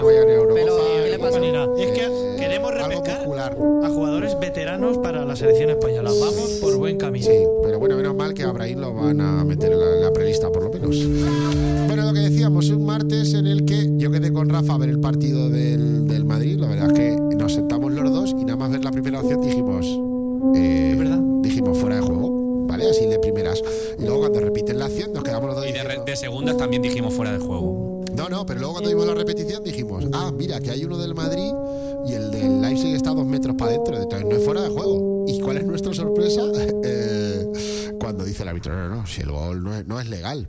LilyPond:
\new Staff \with { instrumentName = "tuba" } { \time 4/4 \tempo 4 = 50 a4 b4 cis'4 d'8 cis'8 | b8 a8 gis8 g8 a8 g8 fis8 d8 | a4 d2.~ | d2 d'4 c'4 |
b4 c'4 b4 a4 | gis4 cis'4 b4 fis4 | gis4 cis4 cis'4 c'4 | ais8 gis8 g4 gis2 | }